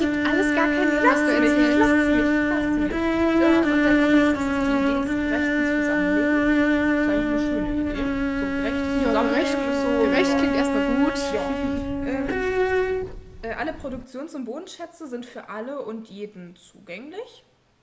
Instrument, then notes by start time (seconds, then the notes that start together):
cello
0.00 D4
2.91 E4
3.63 D4
4.34 C#4
5.06 D4
7.94 C#4
12.30 F#4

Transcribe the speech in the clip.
ergibt alles gar keinen Sinn, lass was du mich, erzählst. lass mich, lass mich. Äh, Und der Kommunismus ist die Idee des gerechten Zusammenlebens. ist eigentlich eine schöne Idee. So gerechtes ja, Zusammenleben gerecht, ist so. gerecht ja. klingt erstmal gut. Ja. ähm, Äh, alle Produktions- und Bodenschätze sind für alle und jeden zugänglich.